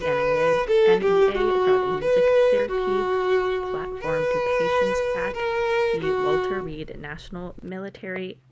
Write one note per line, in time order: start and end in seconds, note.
0.00 0.67 B4
0.67 1.01 A4
1.01 1.34 G4
1.34 2.01 F#4
2.01 2.68 B4
2.68 4.00 F#4
4.00 5.33 B4
5.33 6.00 A#4
6.02 6.68 F#4